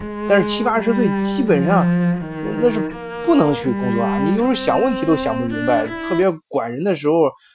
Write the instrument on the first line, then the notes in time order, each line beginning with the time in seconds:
cello
0.00 G#3
0.74 G3
1.48 F3
2.20 D#3
2.91 A#3
3.65 G3
4.41 C4
5.50 D4
5.88 E4